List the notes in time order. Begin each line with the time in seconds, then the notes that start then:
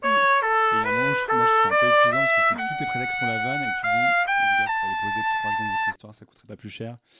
0.02 C#5
0.41 A4
0.84 B4
1.28 A4
1.70 D5
2.11 E5
2.58 F#5
3.83 F5
4.27 G5
4.67 A5